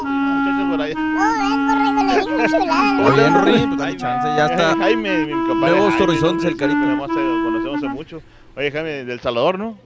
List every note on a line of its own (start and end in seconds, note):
0.00 0.88 C#4
0.92 1.34 D#4
1.34 2.22 C#4
2.22 2.64 D#4
2.64 3.95 C#4
3.98 4.63 B3
4.64 5.03 E4
5.03 5.25 D#4
5.28 6.57 E4
6.57 7.01 D4
7.06 7.69 E4
7.69 7.80 D4
7.82 7.93 C#4